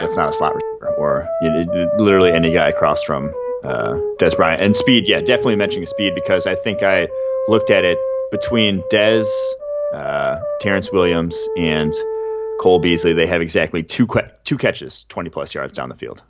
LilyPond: \new Staff \with { instrumentName = "horn" } { \time 4/4 \tempo 4 = 144 a'2 d''4 e''4 | d''4 e''4 d''4. cis''8 | b'8. a'16 gis'4 cis''4 b'4 | gis'2 cis''2 |
d''4 c''2. | d''4 c''2 d''4 | e''4 d''8 c''8 b'4 a'4~ | a'1 | }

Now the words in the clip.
that's not a slot receiver, or you know, literally any guy across from uh, Dez Bryant and speed. Yeah, definitely mentioning speed because I think I looked at it between Dez, uh, Terrance Williams, and Cole Beasley. They have exactly two two catches, twenty plus yards down the field.